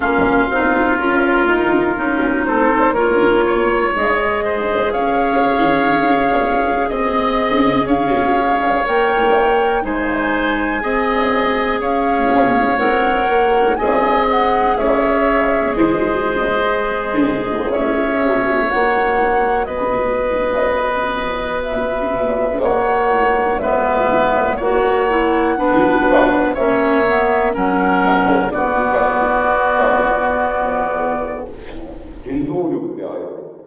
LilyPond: <<
  \new Staff \with { instrumentName = "flute" } { \time 4/4 \tempo 4 = 61 f''4 ais'4. c''8 cis''4 | dis''4 f''2 dis''4 | f''4 g''4 gis''2 | f''4 fis''4 gis''8 fis''8 e''4 |
dis''2 e''4 fis''4 | dis''2 e''4 fis''4 | e''4 fis''2 e''4 | fis''4 d''2. | }
  \new Staff \with { instrumentName = "oboe" } { \time 4/4 f'2~ f'8 a'8 ais'8 cis''8~ | cis''8 c''8 cis''2 dis''4 | cis''2 c''4 dis''4 | cis''2 dis''4 cis''4 |
c''2 cis''2 | b'2. cis''4 | b'4 cis''4 b'4 cis''4 | ais'4 fis'2. | }
  \new Staff \with { instrumentName = "clarinet" } { \time 4/4 cis'8 dis'8 f'4 dis'4 f'4 | gis'1~ | gis'4 ais'4 dis'4 gis'4~ | gis'4 ais'4 gis'2~ |
gis'2. fis'4~ | fis'1 | b4 fis'8 e'8 d'4 cis'8 b8 | cis'4 b2. | }
  \new Staff \with { instrumentName = "bassoon" } { \time 4/4 ais8 c'8 cis'8 dis'8 cis'8 c'8 ais4 | gis4 cis'2 c'4 | cis'4 ais4 gis4 c'4 | cis'4 c'8 ais8 c'4 cis'4 |
gis2 cis'4 ais4 | b2. ais4 | gis4 ais4 b4 ais4 | fis4 b2. | }
>>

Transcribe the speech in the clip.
解決というのは、要するに思想的に言えば非常に緊急な問題である。しかし、緊急であるけども、しかし、それについて、あの、例えば、あ日本におけるその、ロシアの支持者が、あ依然としてその、原始をあるいは復興しようとしているその復古的見解っていうものの範疇の中では、その問題は解決されないだろうそういうことが、私なんかをその動かしてきた、あの、原動力である。